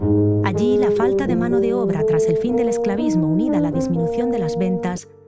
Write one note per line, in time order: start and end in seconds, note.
0.00 0.49 G#2
0.53 0.98 G#3
0.98 1.23 G3
1.27 1.49 F3
1.49 1.97 G3
1.97 2.46 A3
2.48 2.97 A#3
2.97 3.46 D#4
3.46 3.71 D4
3.73 3.95 C4
3.95 4.94 A#3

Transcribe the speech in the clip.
Allí, la falta de mano de obra tras el fin del esclavismo unida a la disminución de las ventas